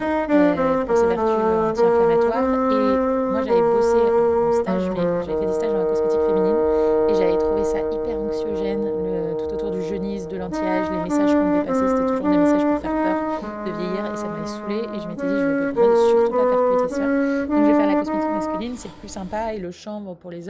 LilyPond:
\new Staff \with { instrumentName = "bassoon" } { \time 4/4 \tempo 4 = 103 dis'8 d'8 c'8 ais8 a4 ais4 | c'2 ais2 | fis8 f8 dis2.~ | dis1~ |
dis2 dis'4 d'4 | c'4 d'4 dis'4 gis4~ | gis2 cis'4 ais4 | b4 cis'4 d'4 dis'4 | }